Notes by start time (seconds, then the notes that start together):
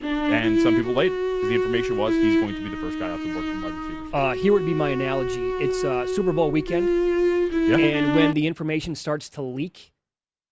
0.02 D4
0.42 E4
0.83 F#4
2.06 E4
2.45 D#4
4.17 F#4
6.67 F4
7.51 E4
7.92 D4